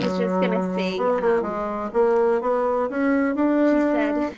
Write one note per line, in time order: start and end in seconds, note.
0.01 0.96 F#3
0.96 1.20 B3
1.21 1.42 A#3
1.42 1.90 G#3
1.93 2.41 A#3
2.41 2.89 B3
2.89 3.35 C#4
3.35 4.31 D4